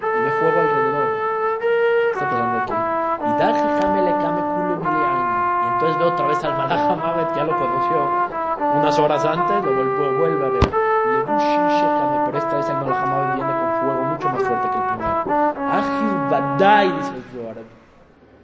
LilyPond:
\new Staff \with { instrumentName = "trombone" } { \time 4/4 \tempo 4 = 112 a'2. ais'4 | fis'4 e'4 d'2~ | d'4 f'2. | e'8 d'8 e'4 f'4. e'8 |
d'4 e'8 f'8 g'2 | a'4 d'2 e'4 | fis'4 e'4. fis'16 g'16 fis'4 | e'8 d'8 cis'2. | }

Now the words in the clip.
Y ve fuego alrededor. ¿Qué está pasando aquí? Y Daji Hamele Kame Kule Mile. Y entonces ve otra vez al Malach Hamavet, que ya lo conoció unas horas antes, lo vuelve, vuelve a ver. Lebushi Shekame, pero esta vez el Hamavet viene con fuego mucho más fuerte que el primero. Ajiu Badai, dice el Zohar.